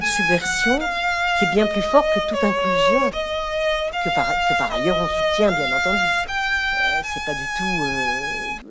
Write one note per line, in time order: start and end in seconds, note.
0.00 0.39 G#5
0.40 0.79 F#5
0.79 1.57 F5
1.58 2.33 D#5
2.33 3.11 C#5
3.12 3.90 D#5
3.92 4.70 F5
4.70 5.48 D#5
5.48 6.26 F5
6.27 7.03 G5
7.03 8.59 G#5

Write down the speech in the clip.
de subversion qui est bien plus fort que toute inclusion, que par, que par ailleurs on soutient bien entendu. Euh, c'est pas du tout euh,